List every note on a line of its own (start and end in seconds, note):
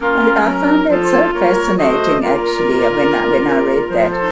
0.00 0.43 A#3
0.00 0.88 C#4
0.00 0.46 F4
0.00 0.88 A#4
0.43 0.87 F#3
0.43 0.90 A#4
0.88 1.33 F3
0.88 1.77 F4
0.88 1.34 A4
0.88 1.32 C5
1.33 1.77 A#3
1.33 1.78 A#4
1.33 1.77 C#5
1.77 2.22 A3
1.77 2.21 F#4
1.77 2.22 C5
1.77 2.20 D#5
2.20 3.89 A#3
2.20 4.21 F4
2.20 4.10 A#4
2.20 3.87 D5
3.89 4.31 F3
3.89 4.31 C5
4.10 4.31 A4
4.21 4.31 D#4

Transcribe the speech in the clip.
I, I found that so fascinating, actually, when I, when I read that.